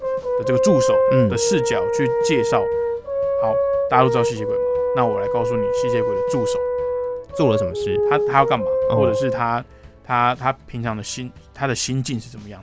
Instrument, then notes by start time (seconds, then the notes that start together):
horn
0.00 C5
0.22 B4
0.42 C5
1.29 A#4
3.04 C#5
3.91 A#4
4.36 B4
7.29 C#5
7.70 G#4
8.37 A#4
8.57 C5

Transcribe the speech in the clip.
的这个助手的视角去介绍。好，大家都知道吸血鬼嘛，那我来告诉你吸血鬼的助手。做了什么事？他他要干嘛？或者是他他他平常的心他的心境是怎么样？